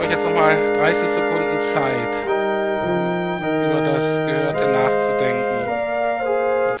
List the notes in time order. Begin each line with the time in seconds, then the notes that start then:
0.00 G#3 D4 A#4 F5
2.22 G3 D#4 G5
2.83 F3
3.37 D#3 A#4 D#5
4.52 G#3 C5 F5
5.66 A#3 A#4 D5
6.19 C5
6.25 G#4